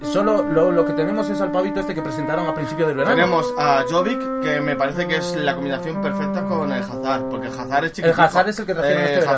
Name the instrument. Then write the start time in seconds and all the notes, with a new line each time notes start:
bassoon
0.00 D4
1.95 D#4
2.96 B3
3.97 C4
4.92 F3
5.92 G3
6.88 C3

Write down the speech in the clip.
solo lo, lo que tenemos es al pavito este que presentaron a principio del verano. Tenemos a Jovic, que me parece que es la combinación perfecta con el Hazard, porque el Hazard es El chiquitico. Hazard es el que trajeron Eh, este verano.